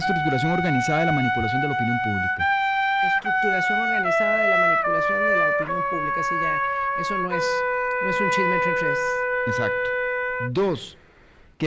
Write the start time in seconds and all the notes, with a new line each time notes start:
0.00 F#5
2.39 G5
3.24 F#5
4.04 E5
4.83 D5
5.67 C#5
7.30 B4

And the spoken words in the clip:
estructuración organizada de la manipulación de la opinión pública. Estructuración organizada de la manipulación de la opinión pública, si ya eso no es no es un chisme entre tres. Exacto. Dos, que